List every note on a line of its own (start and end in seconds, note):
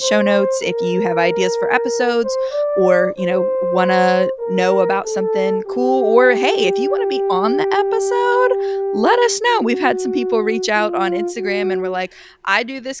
0.00 0.61 C5
0.61 2.18 A#4
2.22 2.50 C5
2.50 3.13 D5
3.16 4.38 C5
4.38 5.01 A#4
5.03 5.65 A4
5.65 9.44 G4
9.45 10.71 F#4
10.75 11.35 F4
11.35 11.98 F#4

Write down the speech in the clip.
show notes. If you have ideas for episodes or, you know, want to know about something cool, or hey, if you want to be on the episode, let us know. We've had some people reach out on Instagram and we're like, I do this